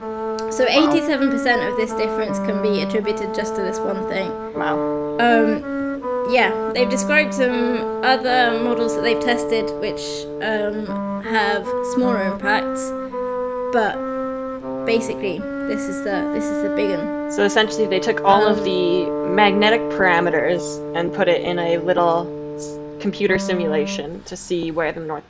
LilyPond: \new Staff \with { instrumentName = "bassoon" } { \time 4/4 \tempo 4 = 80 a4 d'8 cis'8 b8 a8 g4 | a2 d4 d'8 cis'8 | b8 a8 g4 a4 d4~ | d2~ d8 g8 a8 b8 |
g8 c'4 b4 c'4 c8~ | c8 cis'4 d'2 d8~ | d1~ | d2. g4 | }